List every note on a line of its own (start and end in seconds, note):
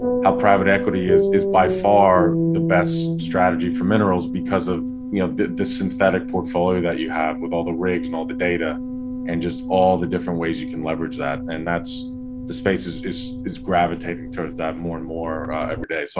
0.00 1.05 B3
1.07 1.59 G3
1.61 2.14 F#3
2.14 3.19 E3
3.19 15.82 B3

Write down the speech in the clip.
how private equity is is by far the best strategy for minerals because of you know the, the synthetic portfolio that you have with all the rigs and all the data and just all the different ways you can leverage that and that's the space is is, is gravitating towards that more and more uh, every day so